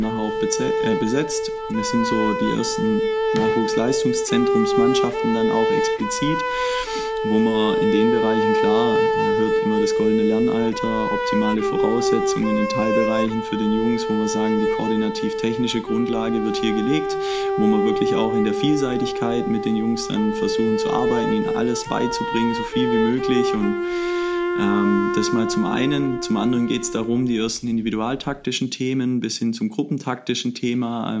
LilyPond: \new Staff \with { instrumentName = "violin" } { \time 4/4 \tempo 4 = 70 a'2 b'4 a'4~ | a'4 g'4 a'4 b'4 | a'1~ | a'8 b'4 g'4 c''4 a'8~ |
a'2~ a'8 g'4.~ | g'2.~ g'8 a'8~ | a'4. ais'4 a'8 g'8 f'8~ | f'1 | }